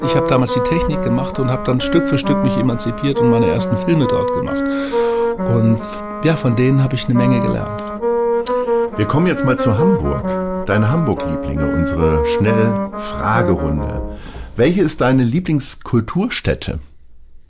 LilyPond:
\new Staff \with { instrumentName = "bassoon" } { \time 4/4 \tempo 4 = 135 e4 b4 fis4 gis4 | cis'4 g4 gis4 ais4 | fis4 b4 cis'4 ais4 | fis4 gis2. |
g4 gis4 ais4 b8 ais8 | gis4 cis'8 c'8 ais8 gis8 fis4 | gis4 cis4 cis'4 ais4 | g4 gis4 f8 cis8 gis,4 | }